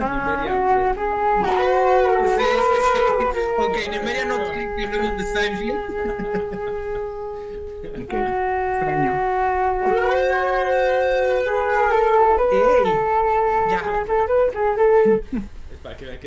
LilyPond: \new Staff \with { instrumentName = "flute" } { \time 4/4 \tempo 4 = 126 cis'4 fis'4 gis'4 fis'4~ | fis'4 b'2 ais'4 | gis'1~ | gis'1~ |
gis'4 fis'2.~ | fis'1 | gis'4 a'4 b'4 a'4~ | a'4 gis'8 a'8 b'8 gis'8 a'4 | }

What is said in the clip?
Nimeria aprueba. Sí, sí, sí. Ok, Nimeria no quiere que hablemos de Seinfeld. Ok. Extraño. ¡Ey! Ya. Es para que vean que